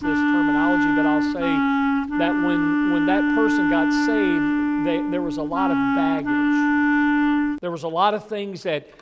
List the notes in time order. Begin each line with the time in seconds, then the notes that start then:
0.01 D4
1.37 C#4
2.08 D4
5.52 C#4
6.22 D4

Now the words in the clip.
this terminology, but I'll say that when, when that person got saved, they, there was a lot of baggage. There was a lot of things that